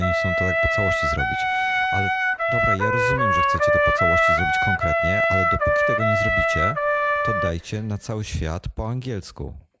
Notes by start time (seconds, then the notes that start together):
0.00 E5
1.17 F#5
2.38 E5
2.79 B4
3.17 C#5
3.59 D5
3.98 E5
4.37 F#5
4.80 E5
5.59 D5
5.99 E5
6.75 D5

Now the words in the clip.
Oni chcą to tak po całości zrobić. Ale dobra, ja rozumiem, że chcecie to po całości zrobić konkretnie, ale dopóki tego nie zrobicie, to dajcie na cały świat po angielsku.